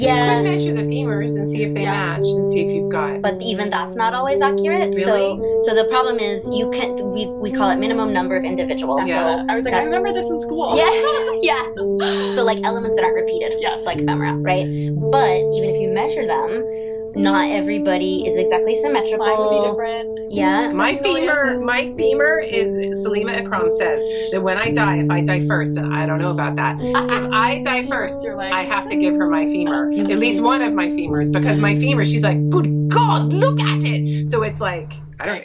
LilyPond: \new Staff \with { instrumentName = "tuba" } { \time 4/4 \tempo 4 = 56 d2 g4 fis4 | g4 a4 b4 c'4~ | c'4 ais4 a4 g4 | a4 d4 a2 |
d'4 a2 d'8 cis'8 | b8 a8 g4 a4 d4~ | d4 b4 cis'4 d'4~ | d'4 d2. | }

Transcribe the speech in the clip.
You Yeah. could measure the femurs and see if they Yeah. match and see if you've got. but even that's not always accurate. So Really? so the problem is you can't, we we call it minimum number of individuals. Yeah. what- I was like, I remember this in school. Yeah, yeah. So like elements that aren't repeated, Yes. like femora, right? But even if you measure them, not everybody is exactly symmetrical. Mine would be different. Yeah. My Scoliosis. femur, my femur is Salima Ikram says that when I die, if I die first, and I don't know about that, if I die first, Your leg. I have to give her my femur, at least one of my femurs, because my femur, she's like, "Good God, look at it!" So it's like I don't.